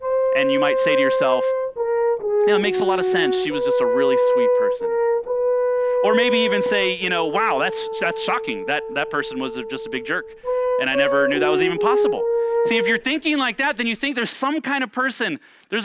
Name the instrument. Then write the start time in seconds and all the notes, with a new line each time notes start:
horn
0.00 C5
1.76 A#4
2.19 G#4
2.62 F#4
3.50 B4
4.80 A#4
5.26 B4
6.99 A4
10.43 B4
10.91 C#5
11.33 F#4
11.74 G#4
12.16 A#4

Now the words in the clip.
and you might say to yourself, yeah, it makes a lot of sense. She was just a really sweet person. Or maybe even say, you know, wow, that's, that's shocking. That, that person was just a big jerk, and I never knew that was even possible. See, if you're thinking like that, then you think there's some kind of person, there's